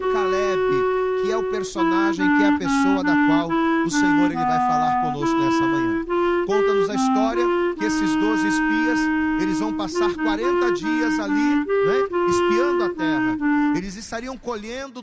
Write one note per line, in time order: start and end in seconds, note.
0.00 1.69 F#4
1.75 2.16 E4
2.16 2.59 D4
2.60 3.00 C#4
3.00 3.43 D4
3.46 3.89 E4
3.89 4.31 D4
4.31 5.18 B3
5.18 6.04 E4
6.06 6.47 F4
6.47 6.89 G4
6.89 7.31 C4
7.31 7.74 F4
7.76 9.92 D#4
9.92 10.13 F4
10.14 10.35 D#4
10.39 10.79 F4
10.79 11.22 D#4
11.24 11.65 D4
11.65 12.08 G4
12.10 12.94 F4
12.94 13.37 D#4
13.37 13.80 D4